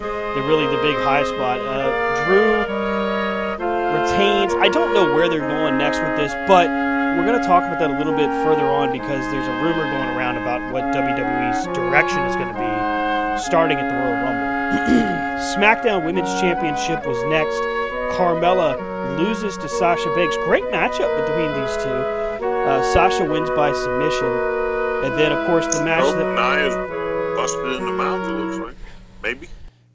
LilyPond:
<<
  \new Staff \with { instrumentName = "flute" } { \time 4/4 \tempo 4 = 67 dis''2 f''4 dis''4 | f''4 cis''4 dis''4 f''4~ | f''4 g''4 gis''2 | f''8 fis''8 gis''4 fis''4 f''4~ |
f''2 fis''4 cis''4 | dis''4 cis''2 dis''4 | e''4 fis''4 dis''2 | e''4 dis''4 cis''2 | }
  \new Staff \with { instrumentName = "oboe" } { \time 4/4 c''2 d''4 cis''4 | c''4 ais'4 gis'2~ | gis'4 ais'4 c''2 | gis'4 cis''4 c''4 gis'4~ |
gis'2 ais'8 b'8 cis''4~ | cis''8 b'8 ais'4 cis''4 b'4~ | b'4 cis''4 b'2~ | b'2. ais'4 | }
  \new Staff \with { instrumentName = "clarinet" } { \time 4/4 gis'2~ gis'8 ais'4. | f'2 dis'4 cis'4~ | cis'2 dis'2 | cis'8 dis'8 f'4 dis'4 cis'4~ |
cis'2. fis'4~ | fis'1 | gis'4 fis'2. | e'4 fis'4 gis'4 fis'8 e'8 | }
  \new Staff \with { instrumentName = "bassoon" } { \time 4/4 gis8 ais8 c'8 gis8 ais8 gis8 g4 | a4 ais4 c'4 cis'4~ | cis'4 ais4 gis2 | cis'4 f8 fis8 gis4 cis4~ |
cis4 cis'4 fis8 gis8 ais4 | b4 fis4 ais4 b8 ais8 | gis4 ais4 b4 ais4 | gis4 fis4 e4 fis4 | }
>>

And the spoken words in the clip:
the really the big high spot. Uh, Drew retains. I don't know where they're going next with this, but we're going to talk about that a little bit further on because there's a rumor going around about what WWE's direction is going to be starting at the Royal Rumble. SmackDown Women's Championship was next. Carmella loses to Sasha Banks. Great matchup between these two. Uh, Sasha wins by submission. And then, of course, the match Oh, that. Nia's busted in the mouth. It looks like maybe.